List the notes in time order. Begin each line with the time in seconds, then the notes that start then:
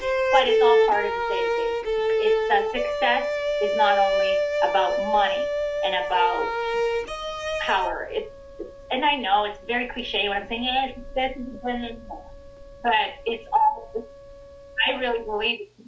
0.00 C5
0.46 A4
0.93 A#4
1.84 A4
2.75 D5
6.13 A#4
7.07 D#5
7.96 C#5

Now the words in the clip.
But it's all part of the same thing. It's uh, success is not only about money and about power. It's, it's and I know it's very cliche when I'm saying but it's all I really believe